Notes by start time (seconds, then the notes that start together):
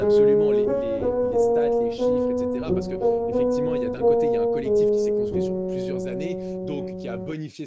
0.00 G#3
0.67 C#4
1.01 B3
1.32 A#3
1.98 B3
2.68 F#3
3.01 A#3
3.32 B3
4.00 A#3
4.64 G#3
5.32 F#3